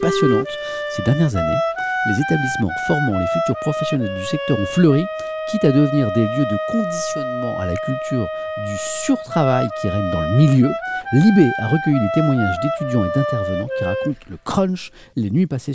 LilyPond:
\new Staff \with { instrumentName = "clarinet" } { \time 4/4 \tempo 4 = 136 g'4 d''2 e''4 | fis''4 g''4 fis''4 e''4 | dis''4 cis''2 dis''4~ | dis''1~ |
dis''1~ | dis''4 e''4 dis''2 | e''8 fis''8 g''2 e''4 | f''8 e''8 d''2 c''4 | }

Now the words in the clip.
passionnante. Ces dernières années, les établissements formant les futurs professionnels du secteur ont fleuri, quitte à devenir des lieux de conditionnement à la culture du surtravail qui règne dans le milieu. Libé a recueilli les témoignages d'étudiants et d'intervenants qui racontent le crunch, les nuits passées